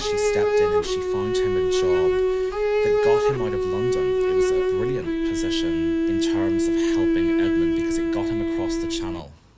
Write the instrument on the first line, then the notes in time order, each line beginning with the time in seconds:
viola
0.00 G#4
0.85 F#4
2.51 G#4
3.35 F#4
5.04 E4